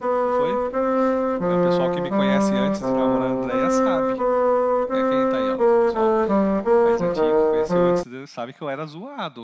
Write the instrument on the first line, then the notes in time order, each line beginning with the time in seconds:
bassoon
0.00 B3
0.72 C4
1.39 F3
2.09 G3
2.80 C3
3.49 C4
4.17 B3
4.88 C4
5.58 A#3
5.93 A3
6.27 G3
6.64 A#3
6.98 F3
7.14 D#3
7.68 F3